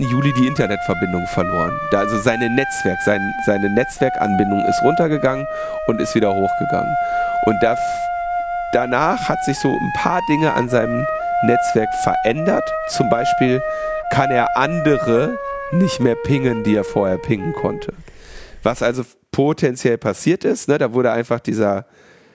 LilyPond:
\new Staff \with { instrumentName = "flute" } { \time 4/4 \tempo 4 = 107 cis''4 f''4. dis''8 d''4 | g''2. fis''4 | f''4 dis''2 f''4~ | f''1 |
fis''4 gis''4 ais''4 dis''4 | f''4 fis''4 dis''4 f''4 | dis''4 f''4 dis''4 cis''4 | c''8 ais'2~ ais'8 gis'4 | }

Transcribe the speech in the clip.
Juli die Internetverbindung verloren. Da also seine Netzwerk, sein, seine Netzwerkanbindung ist runtergegangen und ist wieder hochgegangen. Und da, danach hat sich so ein paar Dinge an seinem Netzwerk verändert. Zum Beispiel kann er andere nicht mehr pingen, die er vorher pingen konnte. Was also potenziell passiert ist, ne, da wurde einfach dieser